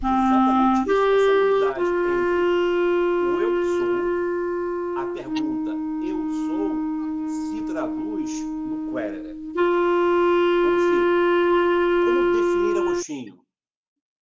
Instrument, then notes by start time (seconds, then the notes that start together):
clarinet
0.02 C4
0.86 G4
1.75 F4
5.23 D#4
9.55 F4